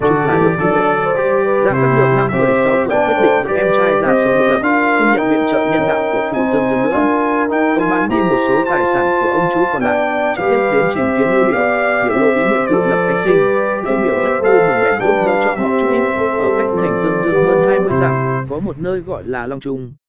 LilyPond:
<<
  \new Staff \with { instrumentName = "trumpet" } { \time 4/4 \tempo 4 = 104 d''2. c''4 | e''4 g''4 d''4 dis''4 | f''4 g''2 gis''4~ | gis''4 g''8 gis''8 ais''4 a''4~ |
a''4 g''4 f''4 e''4 | f''4 e''4 d''2 | e''4 f''4 g''8 f''8 e''4~ | e''4 d''2 c''4 | }
  \new Staff \with { instrumentName = "horn" } { \time 4/4 a'4 d'8. c''8. b'8 g'4 | c''4 d''8 c''8 b'4 c''4 | ais'2. c''4 | ais'2 c''2~ |
c''4 d''4 b'4 c''4 | d''4 c''2 b'4 | c''2 b'4 g'4 | a'2 g'2 | }
  \new Staff \with { instrumentName = "trombone" } { \time 4/4 fis'8 g'8 a'4 g'4 e'4 | g'4 d'4 g'2 | f'4 dis'2. | f'4 dis'8 f'8 g'4 f'4~ |
f'4 d'4 g'2~ | g'2 a'4 g'4~ | g'4 a'4 d'4 c'4~ | c'2 b4 e'4 | }
  \new Staff \with { instrumentName = "tuba" } { \time 4/4 d8 e8 fis4 g4 c4 | c'4 b8 a8 g4 c'4 | d'4 dis'4 cis'4 c'4 | d'4 dis'4 e'4 f'4~ |
f'4 b4 g4 c'4 | b4 c'4 f4 g4 | c'8 b8 a4 g4 c'8 b8 | a8 g8 f4 g4 c4 | }
>>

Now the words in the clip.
chung là được như nguyện. Gia Cát Lượng năm 16 tuổi quyết định dẫn em trai ra sống độc lập, không nhận viện trợ nhân đạo của Phủ Tương Dương nữa. Ông bán đi một số tài sản của ông chú còn lại, trực tiếp đến trình kiến Lưu Biểu, biểu lộ ý nguyện tự lập cánh sinh. Lưu Biểu rất vui mừng bèn giúp đỡ cho họ chút ít, ở cách thành Tương Dương hơn 20 dặm, có một nơi gọi là Long Trung,